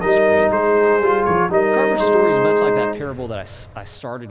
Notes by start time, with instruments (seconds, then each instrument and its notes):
0.00 tuba G3, trombone D#4, horn A#4, trumpet D#5
0.50 tuba G#3, horn G#4, trumpet C5
1.00 tuba G3, trombone F4
1.24 tuba F3, trumpet C#5
1.50 tuba G3, trombone D#4, horn A#4, trumpet D#5
1.98 tuba G#3, horn G#4, trumpet C5